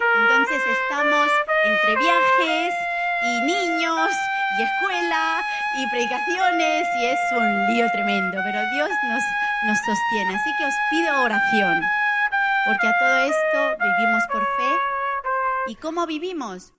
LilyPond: \new Staff \with { instrumentName = "trumpet" } { \time 4/4 \tempo 4 = 122 ais'4 c''4 d''4 dis''4 | c''4 f''2. | g''2 gis''2~ | gis''4 f''2.~ |
f''4 fis''4 gis''2 | ais''4 gis''2 g''4 | gis''4 g''4 f''4 dis''4 | f''4 cis''2 c''4 | }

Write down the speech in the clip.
Entonces estamos entre viajes y niños y escuela y predicaciones y es un lío tremendo, pero Dios nos, nos sostiene. Así que os pido oración, porque a todo esto vivimos por fe. ¿Y cómo vivimos?